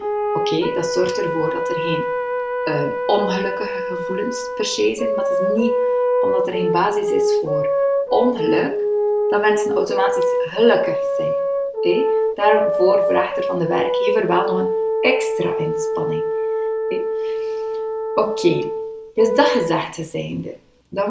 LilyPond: \new Staff \with { instrumentName = "horn" } { \time 4/4 \tempo 4 = 97 gis'4 b'2.~ | b'1 | cis''4 b'4. a'8 gis'4 | cis''4 b'8 a'8 gis'2 |
b'4 cis''2 a'4 | d''4. cis''8 b'4 a'4~ | a'1~ | a'2. b'4 | }